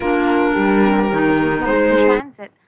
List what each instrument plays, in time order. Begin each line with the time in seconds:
0.00 cello A#3, clarinet D4, horn F4, violin A#4
0.52 cello G3, horn G4
1.11 cello D#3, clarinet D#4
1.64 cello G#3, horn G#4, violin C5